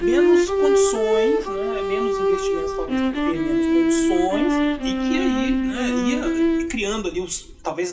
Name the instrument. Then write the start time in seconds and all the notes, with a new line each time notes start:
viola
0.00 F4
0.47 G4
0.94 A4
1.44 G4
2.88 C4
3.14 D4
3.33 E4
4.30 D4
4.79 C4
5.74 B3
6.23 E4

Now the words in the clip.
menos condições, né? Menos investimentos talvez por ter menos condições e que aí, né, ia criando ali os talvez